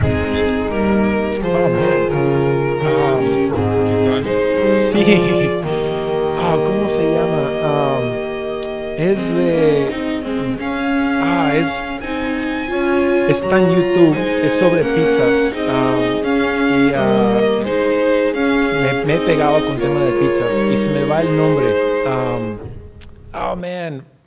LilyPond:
<<
  \new Staff \with { instrumentName = "violin" } { \time 4/4 \tempo 4 = 85 gis'4 ais'4 c''4 ais'4~ | ais'4 gis'4 c''4 d''4 | dis''1~ | dis''2. f''4~ |
f''4 gis''2 ais''4 | gis''4 fis''4 dis''4 f''4 | dis''4 c''4 f''4 dis''4 | cis''2 c''2 | }
  \new Staff \with { instrumentName = "horn" } { \time 4/4 dis'2 gis'2 | g'4 dis'4 gis'2 | g'1~ | g'4 gis'2.~ |
gis'2 cis''2 | c''4 ais'4 gis'2 | ais'4 gis'2. | ais'2 gis'2 | }
  \new Staff \with { instrumentName = "viola" } { \time 4/4 c'4 ais4 f'2 | dis'8 cis'8 c'4 dis'4 f'4 | ais1~ | ais4 c'8 cis'8 dis'8 c'8 cis'4~ |
cis'4 dis'4 f'4 fis'8 f'8 | dis'4 cis'4 dis'4 cis'4 | ais4 dis'4 cis'4 dis'4 | f'4 dis'2. | }
  \new Staff \with { instrumentName = "double bass" } { \time 4/4 gis4 g4 f8 dis8 cis4 | dis4 gis,4 gis8 g8 f4 | dis1~ | dis4 gis8 ais8 c'8 gis8 cis'4~ |
cis'4 c'4 cis'4 fis4 | gis4 ais4 c'4 cis'4 | g4 gis4 cis'4 c'4 | ais8 gis8 g4 gis2 | }
>>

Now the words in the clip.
recomiendas? Oh, man. Um, ¿Has visto algo? Sí. Oh, ¿Cómo se llama? Um, es de... Ah, es... Está en YouTube. Es sobre pizzas. Um, y uh, me, he pegado con tema de pizzas y se me va el nombre. oh, man.